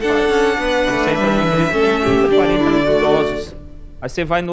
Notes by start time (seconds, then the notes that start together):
0.00 D4 A4 F#5
0.29 C#4
0.57 B3 B4
0.90 A3
1.14 G3 E5
1.42 E3
1.71 A3 C#4 A4
2.02 G4
2.30 D3 D4 D5
2.60 E4
2.85 A3 F#4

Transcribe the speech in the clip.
pais. Então você entra numa igreja, tem 30, 40 idosos. Aí você vai no